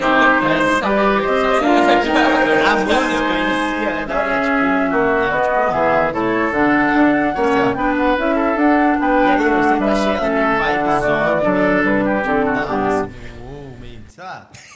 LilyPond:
<<
  \new Staff \with { instrumentName = "flute" } { \time 4/4 \tempo 4 = 147 c''2 d''4 dis''4 | f''4 g''2 gis''4~ | gis''2 e''2~ | e''4 dis''4 e''4 cis''4 |
fis''2. g''8 fis''8 | e''4 fis''4 g''4 fis''4 | e''2 fis''4 d''4~ | d''4 b'4 a'4 g'4 | }
  \new Staff \with { instrumentName = "oboe" } { \time 4/4 g'4 c''4 b'4 c''4 | ais'2. c''4~ | c''2 gis'2 | fis'2 gis'4 a'4~ |
a'2 cis''4 b'4~ | b'8 a'4. b'4 fis'4 | b'4 a'4. e'8 fis'4 | a'4. g'4 fis'8 d'4 | }
  \new Staff \with { instrumentName = "clarinet" } { \time 4/4 dis'2 g'2 | f'4 dis'2.~ | dis'2 cis'2~ | cis'4 b2 e'4 |
d'2 cis'4 d'4 | e'4 d'2.~ | d'4 cis'4 d'4 a4 | d'2 c'4 b4 | }
  \new Staff \with { instrumentName = "bassoon" } { \time 4/4 c'4 gis4 g4 c'4 | d'4 dis'4 dis4 gis4~ | gis2 cis'2 | ais4 b4 e4 a4 |
d4 d'4 ais4 b4 | cis'4 d'4 b4 a4 | g4 a4 d4. e8 | fis4 g4 d4 g,4 | }
>>